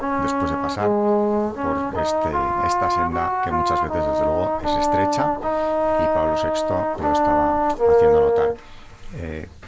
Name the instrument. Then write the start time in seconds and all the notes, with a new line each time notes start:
trombone
0.00 C#4
0.78 G#3
1.54 C#4
1.95 D#4
2.32 F4
3.11 F#4
3.50 F4
3.88 D#4
4.62 D4
5.42 D#4
7.01 D4
7.77 A#3